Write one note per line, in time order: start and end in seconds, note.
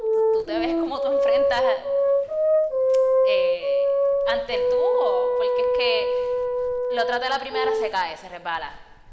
0.00 0.45 A4
0.47 0.91 E4
0.94 1.55 C#5
1.55 1.78 C5
1.82 2.26 C#5
2.28 2.70 D#5
2.70 3.59 C5
3.59 4.48 C#5
4.48 7.50 B4
7.50 7.95 A4